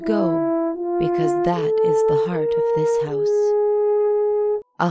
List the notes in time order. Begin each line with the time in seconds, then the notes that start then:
0.00 E4
0.75 F4
1.53 A4
2.31 A#4
3.07 G#4